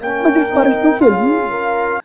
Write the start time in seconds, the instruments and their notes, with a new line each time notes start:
0.00 tuba A#3, trombone C#4, horn A#4, trumpet G5
0.49 tuba C4, trombone D#4
1.00 trombone F4, horn G#4, trumpet F5
1.07 tuba C#4
1.50 horn A#4